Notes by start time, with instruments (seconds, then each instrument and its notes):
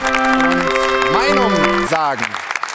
0.00 bassoon C4, clarinet C4, oboe G4, flute E5
0.61 clarinet G4, oboe C5
1.23 bassoon G3, oboe B4, flute D5
1.57 clarinet F4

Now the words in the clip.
und Meinung sagen.